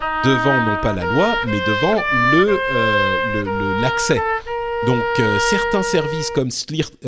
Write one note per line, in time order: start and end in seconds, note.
0.00 0.96 D#4
1.00 1.46 A#4
1.46 1.96 C5
1.97 2.46 D5
2.46 3.45 C5
3.45 4.15 A#4
4.15 4.40 A4
4.46 6.42 A#4